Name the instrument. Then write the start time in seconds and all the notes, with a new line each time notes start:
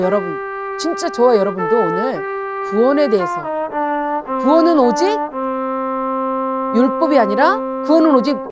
trombone
0.01 G4
1.57 A4
2.14 G4
3.19 F4
3.43 D#4
3.70 D4
4.26 C4
4.80 D4
5.31 C4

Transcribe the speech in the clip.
여러분, 진짜 저와 여러분도 오늘 구원에 대해서 구원은 오직 율법이 아니라 구원은 오직